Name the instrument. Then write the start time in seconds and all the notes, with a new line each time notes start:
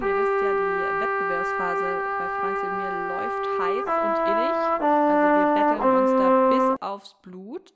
trombone
0.00 G4
3.86 E4
4.80 D4
5.81 C4